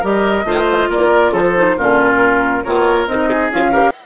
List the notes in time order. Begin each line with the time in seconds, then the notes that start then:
0.00 G3 G4 A#4 D#5
0.44 A3 F4 C5
0.89 A#3 A#4 D5
1.32 F3 A4 C5
1.55 D#4
1.76 A#2 C#4 F4 A#4
2.63 A#3 F4 A#4 C#5
3.07 C4 D#4 D#5
3.30 G#4
3.50 C#4 F4 F5
3.71 G4 A#4